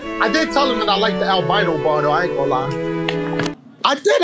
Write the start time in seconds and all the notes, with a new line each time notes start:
0.00 A3 E4 C#5 E5
0.47 G#3 B4
0.86 F#3 F#4 A4 D5
1.33 E3 C#5
1.77 D3 B4
2.64 E3 E4 G#4
3.11 D4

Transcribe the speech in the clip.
I did tell him that I like the albino bar though. I ain't gonna lie. I did.